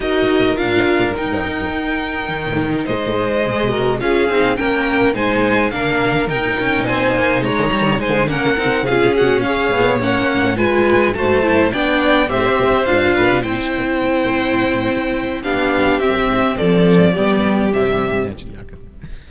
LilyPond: <<
  \new Staff \with { instrumentName = "violin" } { \time 4/4 \tempo 4 = 105 dis''4 f''4 g''2~ | g''4 dis''2 f''4 | g''4 gis''4 f''4 g''4 | gis''4 ais''4 gis''8 fis''4 f''8 |
fis''8 f''4 fis''4 gis''4 a''8~ | a''8 g''4 e''4 f''4 g''8~ | g''2. f''4 | e''4 d''2 e''4 | }
  \new Staff \with { instrumentName = "violin" } { \time 4/4 ais'1~ | ais'4 c''4. ais'8 gis'4 | ais'4 c''4 ais'2 | c''4 cis''4 c''8 ais'4 gis'8~ |
gis'8 cis''2 b'4 c''8~ | c''8 d''4 c''4. b'8 c''8~ | c''2. g'4~ | g'4 a'4 g'2 | }
  \new Staff \with { instrumentName = "viola" } { \time 4/4 fis'4 f'4 dis'2~ | dis'2 gis'8 fis'8 f'8 dis'8 | cis'4 dis'4 d'4 dis'4~ | dis'2~ dis'8 cis'8 dis'8 f'8 |
fis'8 gis'4 cis'4 f'4 fis'8 | e'8 d'4 g'4 f'4 e'8~ | e'2. d'4 | c'2 b4 g4 | }
  \new Staff \with { instrumentName = "cello" } { \time 4/4 dis'4 d'4 dis'2 | dis4 gis2 cis'8 c'8 | ais4 gis4 ais4 dis'8 cis'8 | c'8 ais8 gis8 g8 gis8 ais8 c'8 cis'8~ |
cis'4 b8 ais4 gis4 a8~ | a8 b4 c'4 d'4 c'8~ | c'2. b4 | c'4 f4 g4 c4 | }
>>